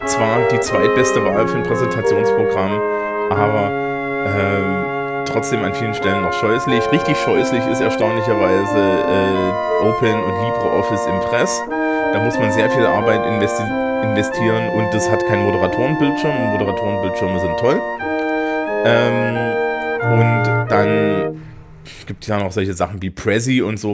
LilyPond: <<
  \new Staff \with { instrumentName = "trumpet" } { \time 4/4 \tempo 4 = 90 e''4 dis''4 cis''2 | c''4 f''2.~ | f''2 g''2 | a''2 b''8. c'''16 ais''4~ |
ais''4. g''4 a''4 g''8~ | g''4. a''2~ a''8~ | a''4 ais''2 g''4 | gis''4 g''4 f''4 dis''4 | }
  \new Staff \with { instrumentName = "horn" } { \time 4/4 gis'8 g'8 gis'2 ais'4 | gis'1~ | gis'2 cis''4 c''4~ | c''4 d''4 dis''4 cis''8 d''8~ |
d''4. ais'4 c''4 d''8~ | d''8 c''2.~ c''8 | ais'16 dis''8. d''2 ais'4 | c''4 ais'4. gis'8 g'4 | }
  \new Staff \with { instrumentName = "trombone" } { \time 4/4 cis'8 ais8 c'4 cis'8 c'8 ais4 | dis'4 cis'2.~ | cis'4 f'2 e'4 | f'1~ |
f'4. dis'4. f'4~ | f'8 e'4 f'2~ f'8~ | f'2. dis'4~ | dis'2 d'4 ais4 | }
  \new Staff \with { instrumentName = "tuba" } { \time 4/4 cis'4 gis8 g8 f4 g4 | gis4 cis2.~ | cis4 cis'4 a8 ais8 c'4 | f'8 e'8 d'8 c'8 ais8 a8 ais4~ |
ais4. dis'8 d'8 c'4 ais8~ | ais8 c'4 f4 f'4 dis'8 | d'8 c'8 ais2 dis'4 | gis4 ais4 ais,4 dis4 | }
>>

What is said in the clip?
zwar die zweitbeste Wahl für ein Präsentationsprogramm, aber ähm, trotzdem an vielen Stellen noch scheußlich. Richtig scheußlich ist erstaunlicherweise äh, Open und LibreOffice Impress. Da muss man sehr viel Arbeit investi investieren und das hat keinen Moderatorenbildschirm. Moderatorenbildschirme sind toll. Ähm, und dann gibt ja noch solche Sachen wie Prezi und so.